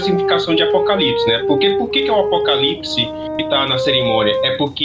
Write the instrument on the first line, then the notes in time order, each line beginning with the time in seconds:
horn
0.00 G4
0.48 G#4
0.93 A#4
1.38 G4
1.85 G#4
2.74 D#4
3.67 C5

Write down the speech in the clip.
significação de Apocalipse, né? Porque por que, que é o Apocalipse que está na cerimônia? É porque